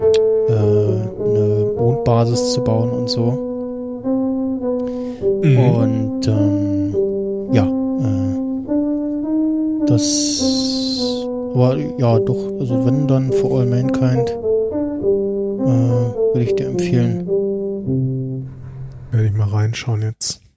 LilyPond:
\new Staff \with { instrumentName = "tuba" } { \time 4/4 \tempo 4 = 104 a4 gis8 fis8 gis4 ais4 | b2. c'4 | b4 g4 c'4 d'4 | g4 c'2 d'4 |
dis'4 d'4 c'4 b4~ | b4 g4 c'4 g4 | c'8 ais8 a8 d'8 g4 c'8 b8 | a8 g8 f4 g4 c4 | }